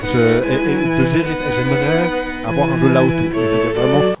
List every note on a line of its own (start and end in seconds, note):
0.00 0.21 B3
0.00 0.42 D#4
0.00 3.34 B4
0.00 0.41 F#5
0.21 0.41 A3
0.42 0.64 G#3
0.42 1.24 E4
0.42 1.23 G#5
0.64 0.82 F#3
0.82 1.23 E3
1.23 2.47 B3
1.23 2.49 D#4
1.23 2.46 F#5
2.46 3.30 E3
2.46 3.73 E4
2.46 3.29 G#5
3.33 3.75 A3
3.33 4.15 A4
3.33 3.74 C#5
3.73 3.92 G#3
3.73 4.14 F#4
3.73 4.15 D5
3.92 4.13 F#3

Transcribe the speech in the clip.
je, et, et de gérer ça. J'aimerais avoir un jeu là autour, Mhm. c'est-à-dire vraiment